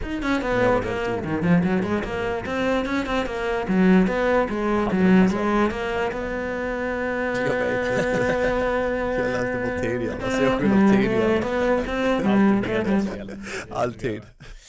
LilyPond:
\new Staff \with { instrumentName = "cello" } { \time 4/4 \tempo 4 = 147 dis'8 cis'8 b4 ais4 dis8 f8 | fis8 gis8 ais4 c'4 cis'8 c'8 | ais4 fis4 b4 gis4 | fis4 gis4 ais4 b4~ |
b1~ | b1~ | b4 c'4 g4 a4 | b4 c'4 g4 a8 g8 | }